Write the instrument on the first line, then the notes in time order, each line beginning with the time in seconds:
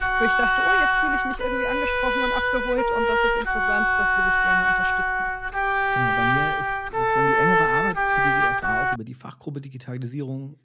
oboe
0.00 F#4
1.39 B4
2.76 A#4
3.45 F#4
5.52 G4
6.92 A4
7.95 G4
8.62 F#4